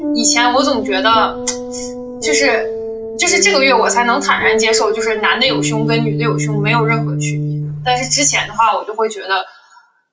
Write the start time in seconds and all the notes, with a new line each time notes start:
0.00 D4
0.56 C4
1.12 B3
2.21 A3
3.27 G3
4.39 A3
5.46 D3